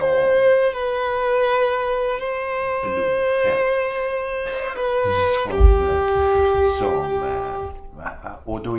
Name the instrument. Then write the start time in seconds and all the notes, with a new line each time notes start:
violin
0.00 C5
0.73 B4
2.19 C5
4.75 B4
5.50 G4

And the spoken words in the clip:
om Blofeld som, eh, som eh, och då